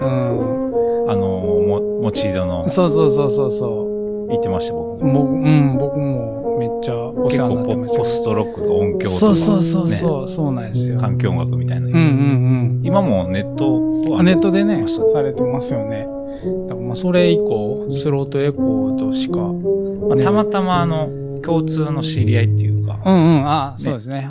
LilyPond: \new Staff \with { instrumentName = "tuba" } { \time 4/4 \tempo 4 = 84 cis'8 c'8 ais4 gis4 cis'4 | gis2 ais4 c'4 | cis'4 ais4 b4 ais4 | gis8 fis8 e4 fis4 b,4~ |
b,2 cis'4 dis'4 | e'4 a8 b8 cis'4 fis4 | gis4 cis4 c'4 f8 g8 | gis4 cis4 dis4 gis,4 | }